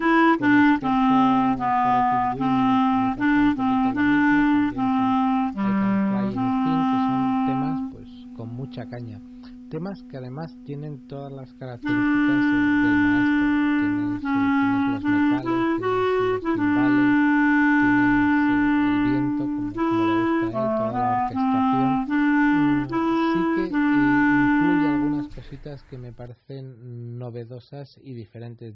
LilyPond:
\new Staff \with { instrumentName = "clarinet" } { \time 4/4 \tempo 4 = 76 e'8 d'8 c'4 b4 c'4 | d'8 c'8 d'4 c'4 g4 | c'2 b2~ | b2. d'4~ |
d'2 cis'4 d'8 e'8 | fis'8. e'16 d'2.~ | d'4 e'4 a8 b8 c'4 | d'4 e'4 d'2 | }